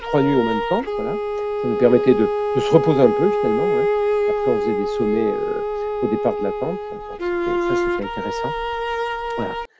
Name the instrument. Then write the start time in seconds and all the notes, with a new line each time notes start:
violin
0.00 A#4
0.85 G#4
7.19 F4
8.01 A#4